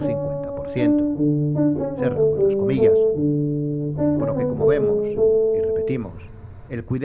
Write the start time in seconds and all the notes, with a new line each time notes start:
0.00 C#4
0.78 D4
1.15 D3
1.55 D4
1.78 C#4
1.97 B3
2.15 A3
2.37 G3
2.77 A3
3.14 D3
3.97 D4
4.19 C#4
4.34 B3
4.59 A3
4.75 G#3
5.16 A3